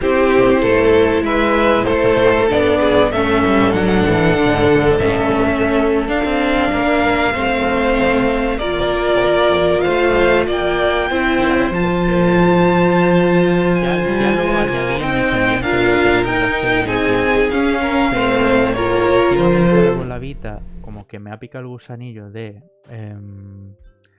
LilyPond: <<
  \new Staff \with { instrumentName = "violin" } { \time 4/4 \tempo 4 = 96 c''2 e''4 c''4 | d''4 e''4 fis''2 | e''4.~ e''16 f''2~ f''16~ | f''4.~ f''16 d''2 f''16~ |
f''8. g''2 a''4~ a''16~ | a''2 gis''2 | g''4 f''4 g''4 gis''4 | f''2 cis''4 c''4 | }
  \new Staff \with { instrumentName = "violin" } { \time 4/4 g'4 a'4 b'4 a'4~ | a'8 gis'8 a'2.~ | a'2~ a'8. ais'4 c''16~ | c''4.~ c''16 ais'2 c''16~ |
c''8. d''4 c''2~ c''16~ | c''1~ | c''4 ais'2 gis'4~ | gis'8 ais'8 c''4 ais'4. a'8 | }
  \new Staff \with { instrumentName = "viola" } { \time 4/4 e'1 | d'4 cis'4 d'2 | cis'4.~ cis'16 d'2 c'16~ | c'4.~ c'16 f'2~ f'16~ |
f'4.~ f'16 e'4 f'4~ f'16~ | f'1 | dis'4 f'4 dis'2 | cis'4 c'4 f'2 | }
  \new Staff \with { instrumentName = "cello" } { \time 4/4 c'4 a4 gis4 a4 | b4 a8 g8 fis8 e8 d4 | a4.~ a16 d'16 c'8. ais4 a16~ | a4.~ a16 ais2 a16~ |
a8. ais4 c'4 f4~ f16~ | f2~ f8 g8 gis8 ais8 | c'4 d'4 dis'4 c'4 | cis'4 a4 ais4 f4 | }
>>